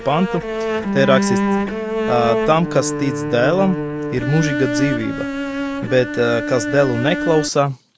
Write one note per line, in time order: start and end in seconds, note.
0.00 0.41 A#3
0.41 0.82 A3
0.84 1.67 G3
1.69 2.51 A3
2.51 4.17 D3
4.18 5.00 D4
5.00 5.83 C#4
5.86 7.48 D4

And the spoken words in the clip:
pantu. Te ir rakstīts, tam, kas tic dēlam, ir mūžīga dzīvība, bet kas dēlu neklausā,